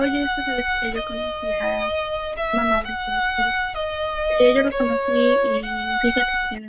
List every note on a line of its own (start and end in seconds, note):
0.00 0.94 F#5
0.95 2.35 D#5
2.37 2.83 E5
2.84 3.74 F#5
3.74 4.68 D#5
4.71 5.62 C#5
5.62 6.56 F#5